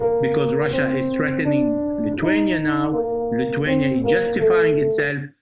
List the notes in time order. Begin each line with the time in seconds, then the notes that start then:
0.00 A#3
0.72 C4
1.44 D4
2.22 D#4
2.92 A#3
3.66 C4
4.04 A#3
4.37 A3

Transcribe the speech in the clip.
because Russia is threatening Lithuania now. Lithuania is justifying itself.